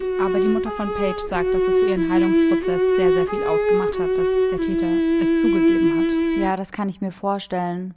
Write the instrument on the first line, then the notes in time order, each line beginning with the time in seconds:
viola
0.00 F#4
0.65 G#4
1.33 F#4
1.96 E4
2.61 F#4
3.27 G#4
3.92 F#4
4.58 E4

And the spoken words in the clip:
aber die Mutter von Paige sagt, dass es für ihren Heilungsprozess sehr, sehr viel ausgemacht hat, dass der Täter es zugegeben hat. Ja, das kann ich mir vorstellen.